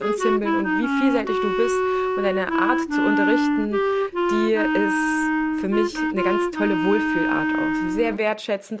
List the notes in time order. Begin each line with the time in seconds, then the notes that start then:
0.00 G#4
0.18 F#4
0.42 E4
0.63 D#4
0.81 C#4
1.23 F#4
2.46 E4
2.87 D4
3.69 G4
4.12 F4
4.51 D#4
5.68 F4
5.92 D#4
6.14 F4
6.52 D#4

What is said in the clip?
und Zimbeln und wie vielseitig du bist und deine Art zu unterrichten, die ist für mich eine ganz tolle Wohlfühlart auch. Sehr wertschätzend,